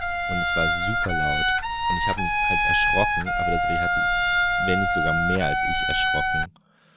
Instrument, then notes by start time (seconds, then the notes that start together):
oboe
0.00 F5
1.08 F#5
1.62 A#5
2.17 G#5
3.25 F5
5.39 F#5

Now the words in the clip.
und es war super laut. Und ich habe mich halt erschrocken, aber das Reh hat sich, wenn nicht sogar mehr als ich, erschrocken